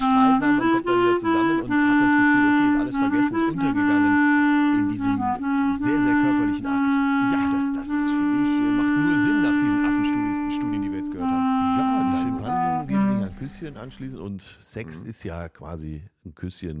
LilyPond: \new Staff \with { instrumentName = "clarinet" } { \time 4/4 \tempo 4 = 145 c'4 d'8 e'8 f'4 e'4 | d'2. cis'8 d'8 | e'8 cis'8 d'2. | cis'8 b8 cis'4 d'2 |
cis'2. d'4~ | d'1~ | d'2. c'4~ | c'2 b4 g4 | }